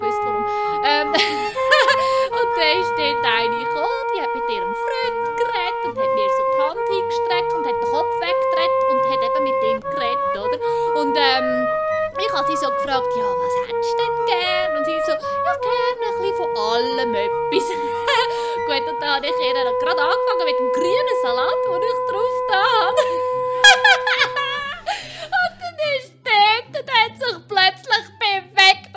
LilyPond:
\new Staff \with { instrumentName = "saxophone" } { \time 4/4 \tempo 4 = 78 gis'2 c''4 ais'4~ | ais'2.~ ais'8. c''16~ | c''8. ais'2 c''4~ c''16~ | c''8. cis''8. b'16 ais'4 dis''4 cis''16~ |
cis''8. b'4 ais'4 dis''4 cis''16~ | cis''16 b'8 ais'2.~ ais'16~ | ais'4 b'2.~ | b'1 | }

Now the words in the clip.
gewusst, warum. Ähm, und dann steht eine gekommen, die hat mit ihrem Freund geredet und hat mir so die Hand hingestreckt und hat den Kopf weggedreht und hat eben mit ihm geredet, oder? Und ähm, ich habe sie so gefragt, ja, was hättest du denn gern? Und sie so, ja, gerne ein bisschen von allem etwas. Gut, und dann habe ich ihr gerade angefangen mit dem grünen Salat, den ich drauf da habe. und dann ist dort und hat sich plötzlich bewegt.